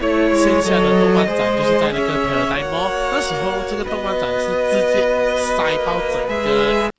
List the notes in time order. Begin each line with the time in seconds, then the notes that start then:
0.00 A3 E4 C#5
0.31 G#3
0.62 F#3 A4 D#5
1.26 G#3 G#4 C5
1.90 C#4 C#5 E5
2.56 A#3 F#4 F#5
3.84 B3 B4 D#5
5.65 A#3
6.27 G#3 G#4 E5